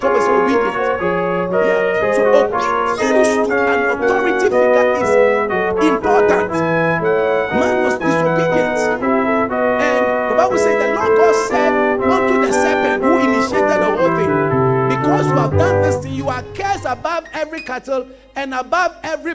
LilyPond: <<
  \new Staff \with { instrumentName = "trumpet" } { \time 4/4 \tempo 4 = 120 cis''2. dis''4~ | dis''4 cis''4 dis''4 f''4 | fis''4 dis''4 e''4 dis''8 cis''8 | b'4 gis''4 fis''2 |
gis''8 fis''4. e''4 dis''4~ | dis''4 e''4 c''4 d''4 | e''4 g''4 e''4 d''4 | c''8 b'8 a'2 g'4 | }
  \new Staff \with { instrumentName = "horn" } { \time 4/4 gis'4 ais'8 c''8 cis''2 | c''4 ais'4 gis'2 | fis'2 b'4 a'4 | gis'4 b'4 cis''4 fis'4 |
b'4. a'8 g'8 a'8 b'4~ | b'2 a'4 g'4~ | g'2~ g'8 a'8 b'8 a'8 | g'2 fis'4 d'4 | }
  \new Staff \with { instrumentName = "trombone" } { \time 4/4 f'4. fis'8 gis'4 ais'4 | gis'8 fis'8 f'4 dis'4 cis'4~ | cis'4 b2 fis'8 e'8 | dis'4 e'2 dis'4 |
e'4 dis'4 e'4 fis'4~ | fis'4 e'2 d'4 | c'4 d'4 c'4 d'4 | e'2 d'8 c'8 b4 | }
  \new Staff \with { instrumentName = "tuba" } { \time 4/4 cis'8 c'8 ais4 f4 fis4 | gis4 ais4 c'4 cis'4 | ais4 b4 gis4 fis4 | gis8 fis8 e4 a4 b4 |
e4 b4 c'4 b4~ | b4 gis4 a4 b4 | c'4 b4 c'4 g8 fis8 | e8 d8 c4 d4 g,4 | }
>>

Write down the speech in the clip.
Somebody say obedient. Yeah. So obedience to an authority figure is important. Man was disobedient. And the Bible says the Lord God said unto the serpent who initiated the whole thing, Because you have done this thing, you are cursed above every cattle and above every